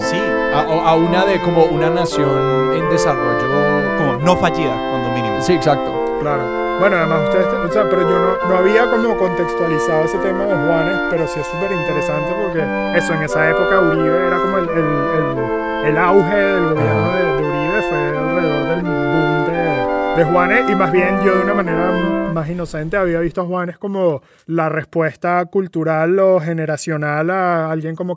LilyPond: <<
  \new Staff \with { instrumentName = "oboe" } { \time 4/4 \tempo 4 = 86 a'4 c''2 e''4 | d''2 c''2~ | c''4 f''2 e''4 | f''4 d''2 f''4 |
a''2 g''4 f''4 | e''4 d''4 c''4 f''4 | g''4 a''4 g''4 f''4 | g''8 f''8 e''4 d''4 c''4 | }
  \new Staff \with { instrumentName = "flute" } { \time 4/4 e'4 a'4. b'8 c''4~ | c''4 b'4 g'2~ | g'4 c''4 d''4 c''4~ | c''4 ais'2. |
c''2 b'8 cis''8 d''4 | c''4 b'4 a'4. d''8 | c''2~ c''8 ais'8 a'4 | g'2~ g'8 f'8 e'4 | }
  \new Staff \with { instrumentName = "horn" } { \time 4/4 c'4 e'4 f'4 g'4 | a'8 f'8 d'8 e'16 f'16 e'2~ | e'4 f'4 ais'4 g'4 | f'1~ |
f'4. e'8 d'4 g'4~ | g'4 e'2 d'8 ais'8 | a'8 g'8 f'4 e'4 f'4 | d'4 c'4 b4 c'8 e'8 | }
  \new Staff \with { instrumentName = "bassoon" } { \time 4/4 a4. g8 f8 e8 d8 c8 | f8 d8 g4 c2 | c'8 ais8 a4 g4 c'8 ais8 | a4 ais4. c'8 d'4 |
f'4 f4 g4 b4 | c'4 gis4 a4 d'4 | e'4 f'4 c'4 d'4 | b4 c'4 g4 a8 g8 | }
>>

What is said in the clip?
Sí, A, a una de como una nación en desarrollo... como no fallida, cuando mínimo. Sí, exacto. Claro. Bueno, además ustedes, o sea, pero yo no, no había como contextualizado ese tema de Juanes, pero sí es súper interesante porque eso, en esa época Uribe era como el, el, el, el auge del gobierno de, de Uribe, fue alrededor del boom de, de Juanes y más bien yo de una manera más inocente había visto a Juanes como la respuesta cultural o generacional a alguien como